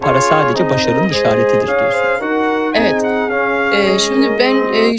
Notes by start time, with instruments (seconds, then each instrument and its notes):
0.00 tuba C#4, trombone F4, horn G#4, trumpet C#5
0.53 tuba C4, trombone D#4, trumpet D#5
0.83 horn A#4
1.08 tuba G#3, trombone G#4, horn C5
1.66 tuba C#4, horn C#5, trumpet F5
1.92 horn C5
2.19 tuba D#4, trombone F#4, horn A#4, trumpet F#5
2.73 tuba C4, trombone D#4, horn G#4, trumpet G#5
3.03 trumpet F#5
3.28 tuba C#4, trombone C#4, trumpet F5
3.85 tuba G#3, trumpet D#5
4.14 horn A#4
4.40 trombone C4, horn G#4
4.67 horn F#4